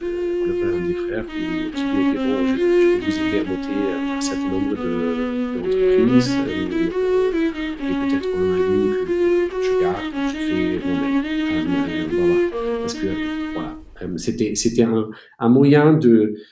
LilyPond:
\new Staff \with { instrumentName = "viola" } { \time 4/4 \tempo 4 = 139 f'2. dis'4 | cis'4 c'4 f'4 dis'4 | cis'2. b4~ | b4 fis4 b8 cis'8 dis'8 e'8 |
fis'4 e'8 dis'8 cis'4 fis'4~ | fis'4 f'4 fis'4 dis'8 cis'8 | dis'4 cis'4 dis'4 cis'8 dis'8 | f'4 ais4 dis'2 | }